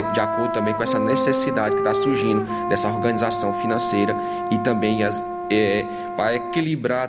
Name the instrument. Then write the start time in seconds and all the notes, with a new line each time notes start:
trombone
0.00 E4
0.82 C4
1.65 G4
2.47 F4